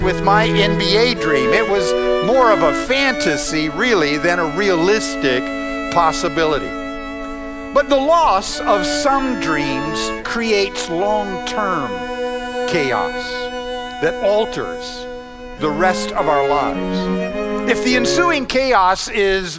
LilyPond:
<<
  \new Staff \with { instrumentName = "violin" } { \time 4/4 \tempo 4 = 104 b'2 cis''4 d''4 | e''4 fis''4 e''2~ | e''1~ | e''2~ e''8. fis''4 a''16~ |
a''4.~ a''16 fis''2~ fis''16~ | fis''1~ | fis''1 | f''4 dis''2 cis''4 | }
  \new Staff \with { instrumentName = "violin" } { \time 4/4 gis'2 a'4 b'4 | a'1~ | a'1~ | a'1~ |
a'8. cis''4 b'2~ b'16~ | b'1~ | b'2. c''4 | gis'4 ais'4 gis'2 | }
  \new Staff \with { instrumentName = "viola" } { \time 4/4 e'2. fis'4 | e'4 d'4 cis'2~ | cis'1~ | cis'2~ cis'8. d'4 e'16~ |
e'4.~ e'16 dis'2~ dis'16~ | dis'1~ | dis'1 | cis'4. c'16 ais16 c'4 f'4 | }
  \new Staff \with { instrumentName = "cello" } { \time 4/4 e2 a4 b4 | cis'4 d'4 a2~ | a1~ | a2~ a8. d'4 cis'16~ |
cis'8. a4 b2~ b16~ | b1~ | b2. gis4 | cis'4 fis4 gis4 cis4 | }
>>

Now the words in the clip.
with my NBA dream. It was more of a fantasy, really, than a realistic possibility. But the loss of some dreams creates long term chaos that alters the rest of our lives. If the ensuing chaos is